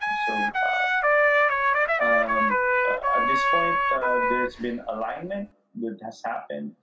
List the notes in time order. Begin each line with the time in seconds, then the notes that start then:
0.00 G#5
0.53 F#5
1.02 D5
1.49 C#5
1.74 D5
1.88 E5
1.99 D5
2.27 C#5
2.49 B4
3.02 C#5
4.01 B4